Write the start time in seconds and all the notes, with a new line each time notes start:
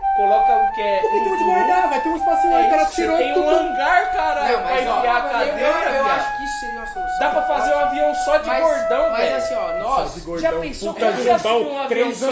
0.00 G5
0.70 A5
2.17 G5
2.91 F#5
5.47 G#5
6.93 F#5
8.42 E5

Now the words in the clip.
coloca o que é Por que um tem onde um. guardar? Vai ter um espacinho aí, É o cara tirou tem tudo. um hangar, caralho, Não, pra mas enfiar a eu, cadeira, eu, eu acho que isso seria uma solução. Dá pra fazer um avião só de mas, gordão, Mas velho. assim, ó, nós. gordão, já pensou que já subiu um avião três só?